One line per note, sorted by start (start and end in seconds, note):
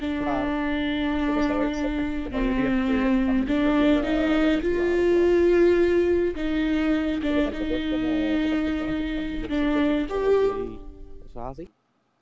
0.00 2.31 D4
2.31 3.46 C4
3.47 4.03 D4
4.03 4.60 D#4
4.62 6.35 F4
6.35 7.21 D#4
7.22 7.51 D4
7.52 9.49 D#4
9.49 10.06 D4
10.09 10.67 G4